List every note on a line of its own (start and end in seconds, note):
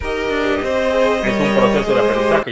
0.00 0.29 D#4
0.00 0.89 G4
0.00 0.61 A#4
0.00 2.43 D#5
0.29 0.60 D4
0.61 1.22 C4
0.61 1.25 C5
0.89 1.20 G#4
1.22 1.83 G3
1.22 1.82 A#4
1.22 1.86 C#5
1.82 2.43 G#3
1.82 2.13 G#4
1.82 2.43 C5
2.13 2.43 G4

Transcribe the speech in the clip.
Eh, es un proceso de aprendizaje,